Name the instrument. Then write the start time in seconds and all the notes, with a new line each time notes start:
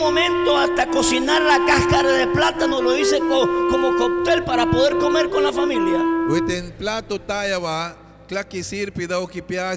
clarinet
0.00 F4
0.84 E4
1.25 F4
2.53 E4
2.77 F4
2.97 G4
3.17 E4
3.38 F4
4.47 E4
4.87 F4
5.29 G4
5.52 F4
5.70 E4